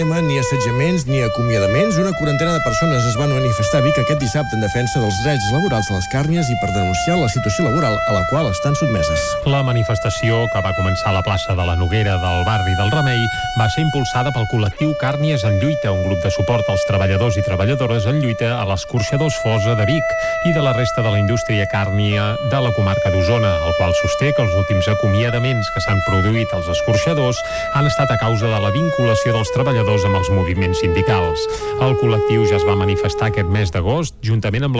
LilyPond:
\new Staff \with { instrumentName = "violin" } { \time 4/4 \tempo 4 = 57 b'4 d''4 e''4 d''4 | g''2 f''4 e''4 | d''4 e''2 fis''4~ | fis''2 d''2~ |
d''2 e''2~ | e''4 d''2. | e''4 d''4 e''4 cis''4 | b'4 a'4 gis'2 | }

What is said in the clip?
lema ni assetjaments ni acomiadaments, una quarantena de persones es van manifestar a Vic aquest dissabte en defensa dels drets laborals de les càrnies i per denunciar la situació laboral a la qual estan sotmeses. La manifestació, que va començar a la plaça de la Noguera del barri del Remei, va ser impulsada pel col·lectiu Càrnies en lluita, un grup de suport als treballadors i treballadores en lluita a l'escorxadors Fosa de Vic i de la resta de la indústria indústria càrnia de la comarca d'Osona, el qual sosté que els últims acomiadaments que s'han produït als escorxadors han estat a causa de la vinculació dels treballadors amb els moviments sindicals. El col·lectiu ja es va manifestar aquest mes d'agost, juntament amb